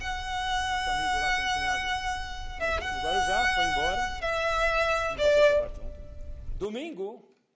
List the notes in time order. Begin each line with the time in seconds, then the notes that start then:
0.00 F#5
2.59 E5
2.80 F#5
4.21 E5
5.18 D5